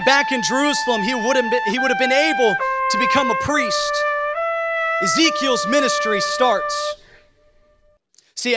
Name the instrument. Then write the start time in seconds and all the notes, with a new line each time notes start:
trumpet
0.00 A5
1.75 G5
2.59 C5
3.48 D5
4.34 E5
5.23 D5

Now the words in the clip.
back in Jerusalem, he would have been, he would have been able to become a priest. Ezekiel's ministry starts. See,